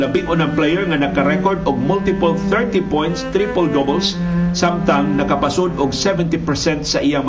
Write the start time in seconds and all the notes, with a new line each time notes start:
0.00 D4
1.03 F#3
1.56 G3
3.08 C4
3.35 B3
3.59 A3
3.85 G3
4.11 F3
4.65 G3
5.62 C3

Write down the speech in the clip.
labing unang player nga naka-record og multiple 30 points, triple doubles, samtang nakapasod og 70% sa iyang